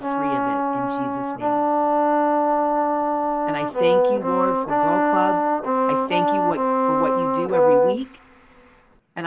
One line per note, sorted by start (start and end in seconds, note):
0.00 1.40 C#4
1.40 3.73 D4
3.73 4.20 B3
4.21 4.67 C4
4.69 5.62 D4
5.64 6.09 C4
6.09 6.55 D4
6.55 7.49 C4
7.49 7.96 B3